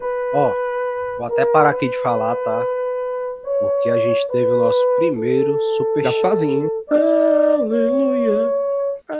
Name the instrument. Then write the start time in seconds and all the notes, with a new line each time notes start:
horn
0.00 B4
1.29 A#4
1.69 B4
3.43 C#5
4.29 B4
5.15 A4
6.87 D5
7.69 C#5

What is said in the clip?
ó, vou até parar aqui de falar, tá? Porque a gente teve o nosso primeiro super Gasparzinho. Aleluia,